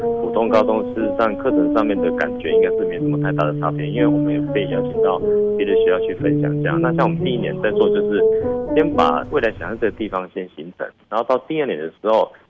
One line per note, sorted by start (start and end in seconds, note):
0.00 0.47 A#3
0.47 0.96 B3
0.99 1.48 C#4
1.48 1.95 D4
1.95 2.45 B3
2.49 2.98 A3
2.98 3.96 D3
3.96 4.46 D4
4.46 4.70 C#4
4.71 4.93 B3
4.93 5.18 A3
5.20 5.68 G#3
5.68 6.17 A3
6.19 6.69 D3
6.69 7.19 E3
7.19 7.69 F#3
7.70 8.17 G#3
8.17 8.41 A3
8.42 8.66 B3
8.67 8.92 D4
8.93 9.18 B3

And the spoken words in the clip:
普通高中事实上课程上面的感觉应该是没什么太大的差别，因为我们有被邀请到别的学校去分享这样。那像我们第一年在做，就是先把未来想象这个地方先形成，然后到第二年的时候。